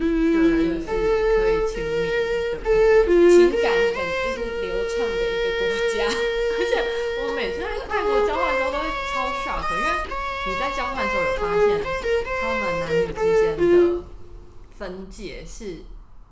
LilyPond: \new Staff \with { instrumentName = "viola" } { \time 4/4 \tempo 4 = 137 e'2 a'2 | ais'2 a'4 f'4 | ais'4 c''4 ais'2~ | ais'1~ |
ais'2 gis'4 c''4 | cis''2 dis''4 cis''4~ | cis''4 c''4 gis'4 c''8 ais'8 | c''4. ais'8 a'4 f'4 | }